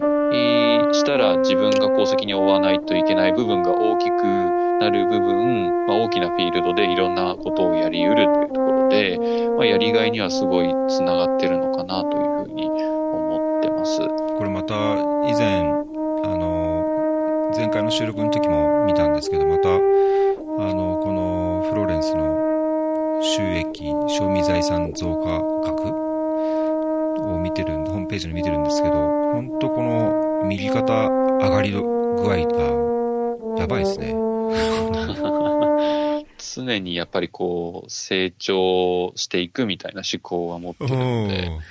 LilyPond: \new Staff \with { instrumentName = "horn" } { \time 4/4 \tempo 4 = 53 d'4 c'4 d'8 dis'8 f'4~ | f'2~ f'8 dis'8 d'8 c'8 | ais4 c'4. d'8 dis'4~ | dis'4 d'4 dis'2 |
d'4 g'4 dis'2~ | dis'4 d'4 dis'2~ | dis'4 d'4 dis'4 c'4 | ais4. a16 g16 a4 d'4 | }